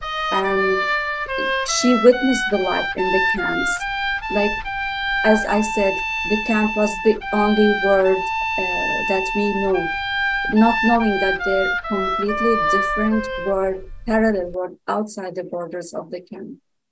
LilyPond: \new Staff \with { instrumentName = "oboe" } { \time 4/4 \tempo 4 = 142 dis''4 d''2 c''4 | e''4 fis''4 g''4 a''4 | f''4 g''4 a''4 g''4~ | g''4 a''2.~ |
a''4 g''2 a''4~ | a''2. g''4~ | g''4 a''4 g''4 f''4 | e''4 d''2 c''4 | }